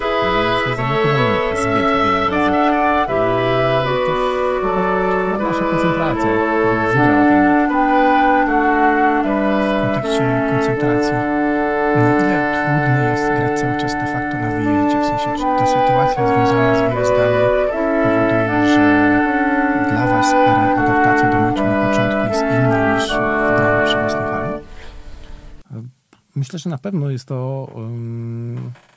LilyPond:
<<
  \new Staff \with { instrumentName = "flute" } { \time 4/4 \tempo 4 = 78 e''2. fis''4 | e''4 d''2. | cis''4 fis''4 g''4 fis''4 | e''2 fis''2~ |
fis''2. a''4 | g''4 fis''8 e''8 d''4 e''4 | fis''2 g''4 fis''4 | e''2 d''2 | }
  \new Staff \with { instrumentName = "oboe" } { \time 4/4 b'4 cis''4 e''4 d''16 e''16 d''8 | b'2 a'4 b'4 | a'2 b'4 fis'4 | b'4 a'2.~ |
a'1 | b'4 cis''4 b'4 a'4~ | a'2 b'4 fis'4 | b'4 a'8 g'8 fis'2 | }
  \new Staff \with { instrumentName = "clarinet" } { \time 4/4 gis'4 a'2. | g'4 fis'2 e'4~ | e'4 d'2.~ | d'4 cis'4 d'2~ |
d'1~ | d'4 cis'4 fis'4 e'4 | d'1~ | d'4 cis'4 a2 | }
  \new Staff \with { instrumentName = "bassoon" } { \time 4/4 e'4 a8 b8 cis'4 d'4 | e'4 b4 fis4 gis4 | a4 d'4 b4 a4 | g4 a4 d2~ |
d2. d'4 | b4 ais4 b4 cis'4 | d'4 cis'4 b4 a4 | g4 a4 d2 | }
>>